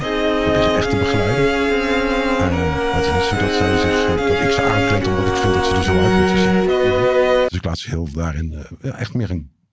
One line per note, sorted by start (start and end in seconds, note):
0.00 0.84 C4
0.00 0.84 D#4
0.00 2.50 G#4
0.00 0.82 D#5
0.82 1.68 C#4
0.82 3.32 C#4
0.82 2.49 F5
1.69 2.51 C4
2.50 3.34 A#3
2.50 3.34 A#4
2.50 4.17 F#5
3.32 4.18 C4
3.32 4.15 D#4
3.32 5.01 G#4
4.17 5.02 C#4
4.17 5.86 C#4
4.17 5.00 F5
5.01 5.85 A#3
5.01 5.84 F#4
5.01 6.68 F#5
5.85 6.65 F#3
5.85 7.49 F#4
5.85 6.69 A#4
6.65 7.48 B3
6.65 7.49 B4
6.65 7.49 D#5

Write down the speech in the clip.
Ik probeer ze echt te begeleiden. Uh, maar het is niet zo dat, zij zich, uh, dat ik ze aankleed omdat ik vind dat ze er zo uit moeten zien. Mm -hmm. Dus ik laat ze heel daarin uh, ja, echt meer een,